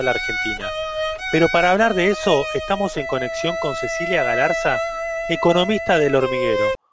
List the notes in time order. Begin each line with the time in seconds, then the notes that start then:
0.00 F#5
0.60 D#5
1.18 F#5
1.78 D#5
2.96 E5
6.19 C5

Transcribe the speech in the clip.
la Argentina. Pero para hablar de eso, estamos en conexión con Cecilia Galarza, economista del hormiguero.